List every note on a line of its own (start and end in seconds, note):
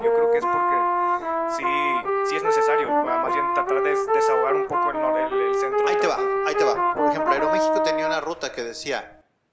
0.00 0.41 A#3
0.41 1.21 F4
1.21 1.62 E4
1.62 2.03 F4
2.04 2.43 G4
2.43 2.84 A4
2.87 3.05 D4
3.05 3.26 E4
3.27 3.66 F4
3.66 4.07 G4
4.07 4.47 A4
4.47 4.68 G4
4.72 4.93 F4
4.93 5.30 D#4
5.30 5.71 G4
5.71 6.12 G#4
6.16 6.54 G4
6.54 6.75 G#4
6.75 6.96 F4
6.97 7.17 D4
7.17 7.26 D#4
7.26 7.36 F4
7.37 8.19 D#4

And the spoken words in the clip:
Yo creo que es porque sí, sí es necesario, más bien tratar de desahogar un poco el, el, el centro. Ahí te va, ahí te va. Por ejemplo, Aeroméxico tenía una ruta que decía,